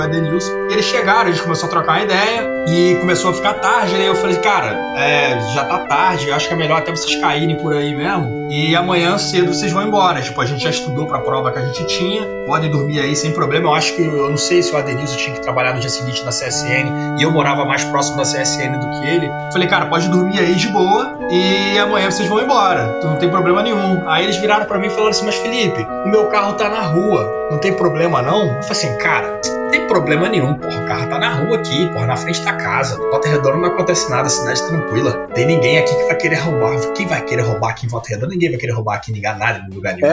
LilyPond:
<<
  \new Staff \with { instrumentName = "trumpet" } { \time 4/4 \tempo 4 = 51 d''2 e''4 fis''4 | g''4 e''4 fis''2~ | fis''2 e''2~ | e''2 fis''2~ |
fis''2 gis''4 fis''4~ | fis''4 e''4 dis''2~ | dis''2 e''2 | cis''4 d''4 e''2 | }
  \new Staff \with { instrumentName = "horn" } { \time 4/4 b'2 c''2 | b'4 a'2.~ | a'4 b'2 a'4~ | a'1~ |
a'2 b'4 cis''4~ | cis''4 ais'4 b'2~ | b'1 | a'2 b'4 a'4 | }
  \new Staff \with { instrumentName = "trombone" } { \time 4/4 g'2. a'4 | d'4 e'4 d'2~ | d'2. cis'4~ | cis'2 d'2~ |
d'2. cis'4~ | cis'4 fis'2. | gis'4 a'8 fis'8 gis'2 | e'4 d'8 cis'8 b4 cis'4 | }
  \new Staff \with { instrumentName = "tuba" } { \time 4/4 g2 c'4 a4 | b4 cis'4 d'4 d4 | d'8 cis'8 b8 a8 g4 a4~ | a2 d2~ |
d4 d'4 b4 ais4~ | ais4 fis4 b4 a4 | gis4 b4 e2 | a8 gis8 fis4 gis4 a4 | }
>>